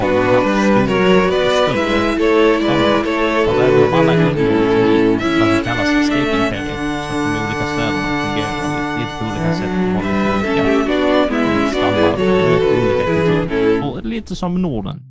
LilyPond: <<
  \new Staff \with { instrumentName = "violin" } { \time 4/4 \tempo 4 = 138 b'2 cis''4 d''4 | e''4 cis''4 d''4 cis''4 | b'2 a'2 | e''4 fis''4 e''4 fis''4~ |
fis''1~ | fis''2. e''4~ | e''4 d''4 e''4 d''4 | cis''4 b'2 a'4 | }
  \new Staff \with { instrumentName = "violin" } { \time 4/4 fis'4 b'4 ais'4 b'4~ | b'4 a'4 b'4 a'4~ | a'4 gis'4 e'2 | a'1~ |
a'1~ | a'2. b'4 | a'8 g'8 fis'4 e'4 fis'8 gis'8 | a'2 gis'4 e'4 | }
  \new Staff \with { instrumentName = "viola" } { \time 4/4 d'2 fis'2 | e'1 | fis'4 e'8 d'8 cis'2 | e'4 d'4. cis'8 d'4~ |
d'1~ | d'1 | cis'4 d'4 b8 cis'8 d'8 e'8 | fis'2 e'8 d'8 cis'4 | }
  \new Staff \with { instrumentName = "cello" } { \time 4/4 b4 g4 fis4 b4 | gis4 a4 gis4 a4 | d4 e4 a,2 | cis'4 d'4 a4 d4~ |
d1~ | d4. e8 fis4 g4 | a4 b4 gis4 b4 | fis8 e8 d8 b,8 e4 a,4 | }
>>